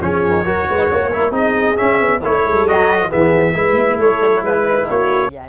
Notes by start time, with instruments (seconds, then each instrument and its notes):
0.00 tuba F3, trombone C#4, horn G#4, trumpet C#5
0.45 tuba F#3, trombone F#4, horn A#4
0.69 tuba G#3, horn B4
0.90 tuba A#3, horn C#5
1.10 trombone E4, horn A#4
1.30 tuba C4, trombone D#4, horn G#4, trumpet D#5
1.76 trombone C#4, tuba C#4, trumpet E5
1.99 tuba B3
2.22 tuba A3, trombone E4, horn A4, trumpet C#5
2.44 tuba G#3
2.67 tuba F#3, trombone F#4, trumpet D#5
3.09 tuba E3, trombone B3, horn G#4, trumpet E5
3.54 tuba G#3, trombone E4, horn B4
3.98 tuba A3, horn A4, trumpet C#5
4.42 tuba G#3, horn B4, trumpet B4
4.88 tuba A#3, horn F#4, trumpet C#5